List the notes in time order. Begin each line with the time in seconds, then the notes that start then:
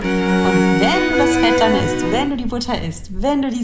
0.00 F#3 C#4 A#4 F#5
0.90 B3 D#4 B4
1.14 E4
1.59 D#4
1.70 C#4
1.82 B2 D#4